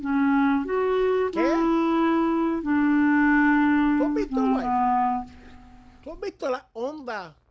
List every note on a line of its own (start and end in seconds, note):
0.00 0.65 C#4
0.65 1.30 F#4
1.33 2.62 E4
2.62 4.25 D4
4.28 4.59 C4
4.59 5.24 B3